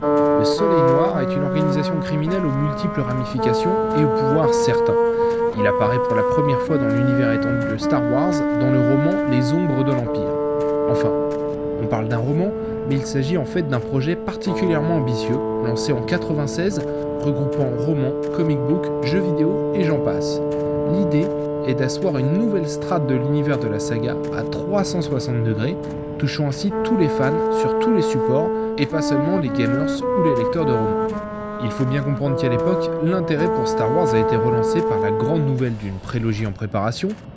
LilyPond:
\new Staff \with { instrumentName = "bassoon" } { \time 4/4 \tempo 4 = 54 d8 e8 fis4 gis4 a4 | ais4 b4 cis'4 d'4~ | d'4 d2 a4~ | a4 a,2 d4~ |
d1~ | d1 | a2 d'8 cis'8 b8 a8 | gis4 e4 a2 | }